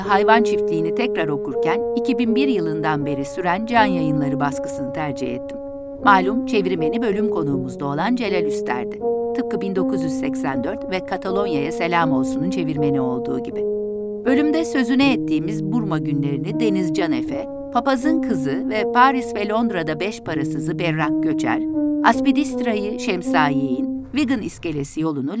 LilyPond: \new Staff \with { instrumentName = "tuba" } { \time 4/4 \tempo 4 = 80 gis2 ais4 gis4 | cis'4 c'4 cis'2 | c'4 ais8 gis8 fis4 gis4 | ais4 c'4 cis'4 ais4 |
c'4 ais4 gis4 ais4 | dis2 dis'4 cis'4 | c'4 ais2 dis4 | dis'4 d'8 c'8 b4 c'4 | }